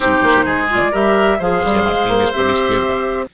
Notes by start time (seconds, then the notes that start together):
0.00 C4 D#4 G4 C5
0.22 A#3
0.45 G#3 G#4
0.69 F4 D5
0.91 G3 G4 A#4 E5
1.38 F3 G#4 C5 F5
1.64 G3
1.86 G#3
2.08 A#3
2.32 C4 G4 E5